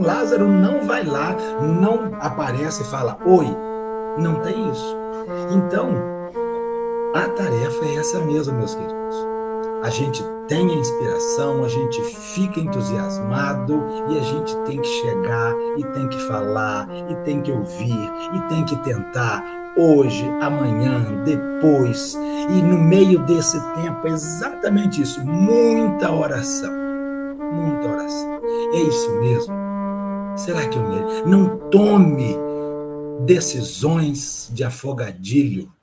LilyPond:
\new Staff \with { instrumentName = "bassoon" } { \time 4/4 \tempo 4 = 57 d'4 a4 gis4 a4~ | a4 f4 ais2 | a2 ais4. gis8 | g4 a4 ais4 c'4 |
f4 e'4 f'4 d'4 | cis'4 d'4 e'4 f'4 | d'4 cis'4 d'4 ais4 | g4 a4 d2 | }